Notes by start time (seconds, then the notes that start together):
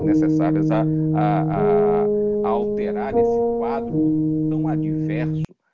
0.00 D#3
1.55 G#3
3.12 A#3
3.90 D#3